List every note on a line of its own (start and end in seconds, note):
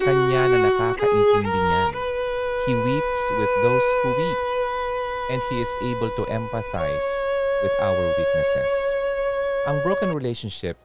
0.00 0.96 F#4
0.99 1.44 G#4
1.44 1.92 A#4
1.93 6.76 B4
6.76 10.13 C#5